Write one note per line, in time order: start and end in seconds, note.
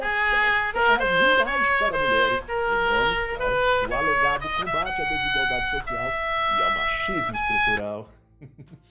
0.01 0.73 G#4
0.73 0.98 A#4
0.98 1.45 C5
1.45 1.92 C#5
1.92 2.41 C5
2.48 3.39 A#4
3.39 3.87 B4
3.90 4.39 C#5
4.40 4.65 D#5
4.65 4.85 E5
4.85 5.82 F#5
5.86 7.32 E5
7.33 7.80 G#5